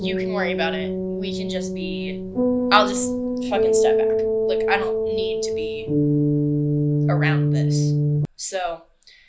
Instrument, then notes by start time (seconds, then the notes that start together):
tuba
0.00 F#3
2.35 B3
3.52 A3
5.87 D3